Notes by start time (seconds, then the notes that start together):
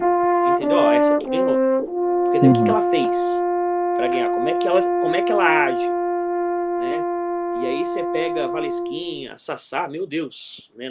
0.00 F4
0.61 D4
1.23 C4
1.86 F4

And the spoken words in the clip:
Entendeu? Ó, essa aqui ganhou. Porque daí uhum. o que, que ela fez para ganhar? Como é que ela, como é que ela age? Né? E aí você pega a Valesquinha, a Sassá, meu Deus, né?